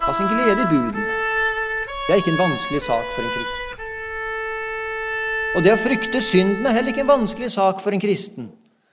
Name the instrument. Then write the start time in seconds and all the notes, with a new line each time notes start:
oboe
0.00 E4
0.93 A4
1.87 C#5
2.81 B4
3.78 A4